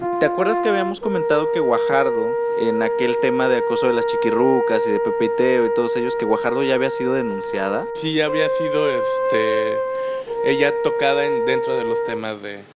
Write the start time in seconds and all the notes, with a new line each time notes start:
0.00 F4
1.01 A#4
8.25 C5
10.26 A#4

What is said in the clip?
¿Te acuerdas que habíamos comentado que Guajardo, en aquel tema de acoso de las chiquirrucas y de Pepe y y todos ellos, que Guajardo ya había sido denunciada? Sí, ya había sido este ella tocada en, dentro de los temas de...